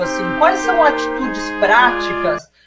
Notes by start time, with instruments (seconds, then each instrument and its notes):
0.00 bassoon C4, clarinet D#4, oboe G4, flute C5
0.61 bassoon A#3
1.21 bassoon G#3, oboe G#4
1.78 clarinet F4, flute D5